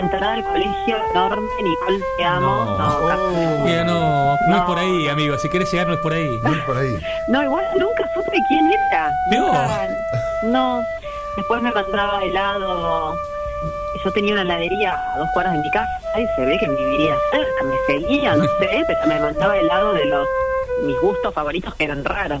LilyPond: \new Staff \with { instrumentName = "flute" } { \time 4/4 \tempo 4 = 90 g'4. a'8 b'4 c''4 | d''4 e''4 f''4 d''4~ | d''2~ d''8 e''4.~ | e''8 g''4 fis''4 e''4.~ |
e''8 d''2.~ d''8~ | d''2 fis''2 | e''4 d''4 c''4 d''4 | e''4 d''4 c''4 b'4 | }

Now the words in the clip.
entrada del colegio enorme, Nicole, te amo. No, casi- Mira, no, no, es No, por ahí, no. amigo. Si querés llegar, no es por ahí. No es por ahí. No, igual nunca supe quién era. Nunca- no. Después me mandaba helado. Yo tenía una heladería a dos cuadras de mi casa y se ve que viviría cerca. Me seguía, no sé, pero me mandaba helado de los mis gustos favoritos que eran raros